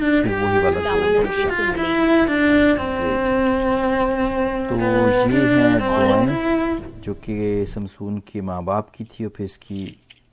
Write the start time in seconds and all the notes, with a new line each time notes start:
0.00 D4
0.26 G4
0.73 G#4
1.24 G4
1.49 F4
1.77 E4
2.27 D4
2.77 C4
4.80 B3
5.31 D4
5.79 C4
6.27 E4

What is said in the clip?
फिर वही वाला ज़ोर बख्शा। सुन ली। हाँ विच इज़ ग्रेट तो ये हैं दुआएँ जो कि समसून के माँ बाप की थी और फिर इसकी